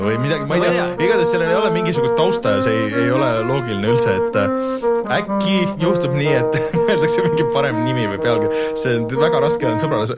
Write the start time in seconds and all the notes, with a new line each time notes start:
0.00 G#3
0.48 F3
0.96 A#3
1.44 A3
1.93 A#3
2.42 C4
2.90 C#4
3.12 D#4
3.34 F4
3.85 A#3
4.32 C4
4.81 A#3
5.03 G#3
5.26 G3
5.79 F3
6.22 D#3
6.73 A#3
7.69 D#4
8.15 D#3
9.14 A#3
9.59 D#4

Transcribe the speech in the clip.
või midagi, ma ei ei tea, igatahes sellel ei ole mingisugust tausta ja see ei, ei ole loogiline üldse, et äkki juhtub nii, et mõeldakse mingi parem nimi või pealkiri, see on väga raske on sõbrale,